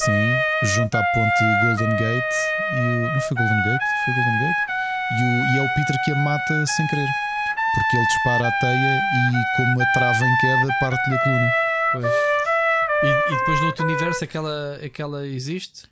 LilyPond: \new Staff \with { instrumentName = "trumpet" } { \time 4/4 \tempo 4 = 135 dis''2 f''2 | dis''2.~ dis''8 fis''8~ | fis''8 gis''2 fis''4.~ | fis''2. gis''4~ |
gis''4 a''2 g''4~ | g''4 fis''4 g''4 a''4 | g''8 fis''8 e''2 d''4 | e''4 d''4 c''4 b'4 | }